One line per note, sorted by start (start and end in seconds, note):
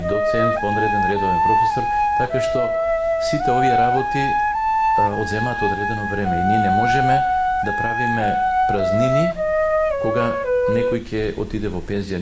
0.00 0.56 D#5
0.56 1.12 G#5
1.14 1.70 A5
1.70 2.27 G#5
2.29 3.39 E5
3.39 3.96 F#5
3.96 4.53 G#5
4.53 5.09 A5
5.10 6.22 G#5
6.22 7.63 F#5
7.63 8.19 G#5
8.19 8.76 F#5
8.77 9.33 E5
9.35 9.90 D#5
9.90 10.44 C#5
10.44 11.00 B4